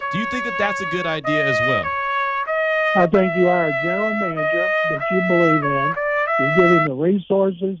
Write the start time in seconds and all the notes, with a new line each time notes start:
0.00 C#5
1.23 D#5
1.83 C#5
2.46 D#5
3.13 E5
4.36 D#5
4.99 E5
5.61 C#5
5.95 D5
6.26 E5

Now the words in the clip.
Do you think that that's a good idea as well? I think you hire a general manager that you believe in. You give him the resources.